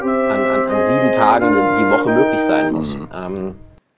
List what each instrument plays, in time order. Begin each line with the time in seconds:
0.00 tuba C4, trombone G4, horn C5, trumpet E5
0.68 trombone G#4, trumpet D#5
1.39 tuba D4, trombone F4, horn A#4, trumpet F5
2.05 trombone D#4, tuba D#4, trumpet G5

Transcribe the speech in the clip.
an, an, an sieben Tagen die, die Woche möglich sein muss. Mhm. Ähm,